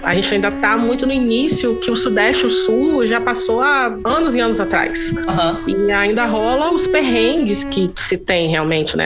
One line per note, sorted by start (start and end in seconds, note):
0.00 1.26 C#4
1.26 4.05 F#4
4.07 6.18 E4
6.18 6.39 D4
6.39 6.60 E4
6.63 7.06 F#4
7.06 7.37 E4
7.37 7.46 D4
7.46 7.89 C#4